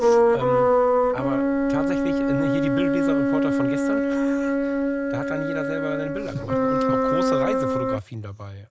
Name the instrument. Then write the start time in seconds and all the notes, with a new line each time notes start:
bassoon
0.00 A#3
0.38 B3
1.17 C#4
6.47 C4